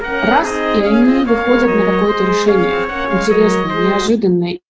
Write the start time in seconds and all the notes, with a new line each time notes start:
0.00 A#3 C#4 A#4 F#5
0.42 C4 D#4 G#4 D#5
0.83 C#4 F5
1.05 C4 F4 D#5
1.24 A#3 A#4 C#5 F5
1.47 G#3
1.66 F#3 D#5
2.05 G#3 G#4 C5
2.46 C#4 C#5 F5
2.70 C4
2.87 A#3 C#4 F#5
3.08 G#3 F5
3.27 F#3 A#4 D#5
3.69 G#3 G#4 C5
3.91 F#4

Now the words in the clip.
раз, и они выходят на какое-то решение интересное, неожиданное.